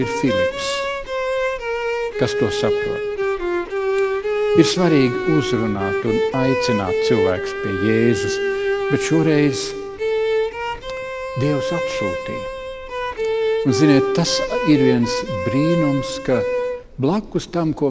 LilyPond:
\new Staff \with { instrumentName = "violin" } { \time 4/4 \tempo 4 = 114 ais'8 c''8 cis''4 c''4 ais'4 | gis'2 g'8 f'8 g'4 | gis'4 fis'2 g'8 a'8 | b'4 a'4 g'2~ |
g'2. a'4 | ais'8 c''2.~ c''8~ | c''8 b'8 a'4 g'4 c''8 b'8 | a'8 b'8 c''2 b'4 | }